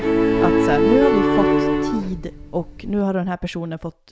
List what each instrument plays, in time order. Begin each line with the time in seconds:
0.00 cello A2, viola C#4, violin E4 A4
0.98 cello D3, viola D4, violin F#4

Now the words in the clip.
att så här, nu har vi fått tid och nu har den här personen fått,